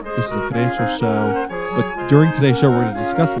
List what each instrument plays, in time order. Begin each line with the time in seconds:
0.00 bassoon G#3, clarinet G#4, oboe C5, flute D#5
0.27 clarinet F#4, oboe A#4
0.49 bassoon C#4, clarinet F4, oboe G#4, flute F5
0.75 bassoon C4, clarinet D#4
0.97 bassoon A#3, clarinet C#4, oboe A#4, flute F#5
1.34 oboe C5
1.47 bassoon F3, clarinet G#4, oboe C#5, flute G#5
1.70 bassoon F#3
1.94 bassoon G#3, clarinet F4, oboe C5
2.20 clarinet D#4
2.42 bassoon A#3, clarinet C#4, oboe A#4, flute F#5
2.68 bassoon C4, clarinet D#4
2.90 bassoon C#4, clarinet F4, oboe G#4, flute F5
3.14 clarinet F#4, oboe A#4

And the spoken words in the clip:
This is a financial show. But during today's show, we're going to discuss a